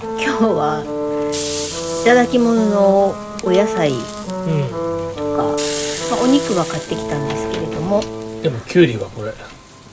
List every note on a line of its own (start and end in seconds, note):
0.00 0.82 A3
0.82 1.68 D3
1.69 2.54 E3
2.54 2.97 F#3
2.97 3.40 G#3
3.44 3.84 A3
3.84 4.25 G#3
4.25 4.68 F#3
4.70 5.13 E3
5.14 5.96 D3
5.96 6.82 E3
6.85 8.57 A2